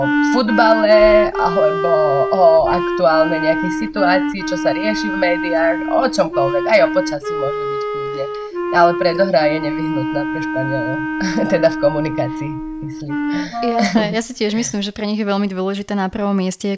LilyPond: \new Staff \with { instrumentName = "clarinet" } { \time 4/4 \tempo 4 = 138 d'4 dis'4 f'4 g'4~ | g'2 f'4 dis'4~ | dis'4 d'4 dis'2~ | dis'2~ dis'8 f'4 dis'8~ |
dis'8 gis'2. f'8~ | f'4. dis'2~ dis'8~ | dis'1~ | dis'2 d'4 ais4 | }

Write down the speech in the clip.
futbale alebo o aktuálnej nejakej situácii, čo sa rieši v médiách, o čomkoľvek. Aj o počasí môže byť kľudne. Ale predohra je nevyhnutná pre Španielov, teda v komunikácii myslím. Jasné, ja si tiež myslím, že pre nich je veľmi dôležité na prvom mieste je